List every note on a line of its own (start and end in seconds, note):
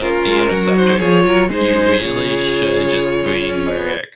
0.00 0.24 A#3
0.00 0.73 C#4
0.00 0.50 F4
0.00 0.75 A#4
0.24 0.49 G#3
0.50 1.00 F#3
0.50 0.98 F#4
0.76 1.01 D#4
0.76 0.99 C5
0.98 1.24 F3
0.98 1.49 F4
0.98 1.23 G#4
0.98 1.49 C#5
1.24 1.48 F#3
1.24 1.48 A#4
1.48 1.98 G#3
1.48 1.99 D#4
1.48 3.97 G#4
1.48 2.00 C5
2.00 3.49 C#3
2.00 3.97 F4
2.00 3.97 C#5
3.49 3.74 C#4
3.76 3.97 B3